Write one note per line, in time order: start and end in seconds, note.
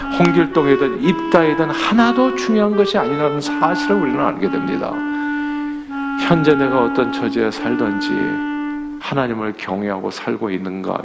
0.01 0.49 C#4
0.49 0.98 F#4
1.00 1.93 E4
1.93 2.66 F#4
2.69 2.93 G4
2.94 3.42 A4
3.42 4.37 D4
4.37 4.86 C#4
4.88 5.85 D4
5.85 7.56 C#4
7.56 9.02 D4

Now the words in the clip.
홍길동이든 입다이든 하나도 중요한 것이 아니라는 사실을 우리는 알게 됩니다. 현재 내가 어떤 처지에 살든지 하나님을 경외하고 살고 있는가?